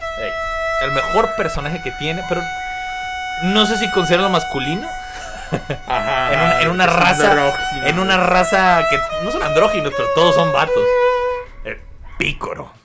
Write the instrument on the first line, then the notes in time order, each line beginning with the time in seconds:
violin
0.00 E5
1.59 F#5
5.92 E5
6.71 F#5
8.32 E5
9.09 D#5
9.91 C#5
10.66 B4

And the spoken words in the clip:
ey. El mejor personaje que tiene, pero no sé si considerarlo masculino. Ajá. en, un- en que una raza. En una raza que no son andróginos, pero todos son vatos. El Pícoro.